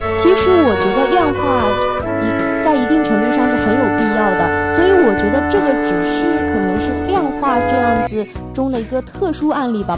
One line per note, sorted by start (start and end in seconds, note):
0.00 0.66 A3
0.00 0.68 A4
0.00 1.33 C#5
0.00 0.65 E5
0.65 1.33 A#3
0.65 1.33 F#5
0.72 2.01 F#4
1.33 2.03 B3
1.33 2.01 B4
1.33 2.00 D5
2.00 2.70 C#4
2.00 2.67 E4
2.00 7.43 A4
2.00 2.68 E5
2.67 8.07 D4
2.67 4.05 D4
2.67 7.41 F#5
4.06 7.44 D3
7.43 8.07 B3
7.43 8.07 G#4
7.43 8.07 F5